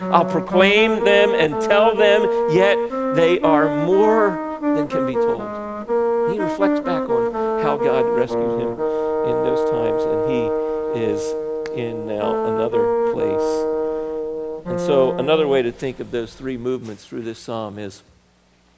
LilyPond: \new Staff \with { instrumentName = "bassoon" } { \time 4/4 \tempo 4 = 123 fis4 g8 a8 ais4 a4 | ais2 c'4 d'4 | dis'4. d'8 c'8 ais8 gis4 | ais4 dis'8 d'8 c'8 ais8 a4 |
ais4 ais,4 dis2~ | dis1~ | dis4 a4 ais4 dis4~ | dis2 f2 | }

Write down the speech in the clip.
I'll proclaim them and tell them, yet they are more than can be told. He reflects back on how God rescued him in those times, and he is in now another place. And so, another way to think of those three movements through this psalm is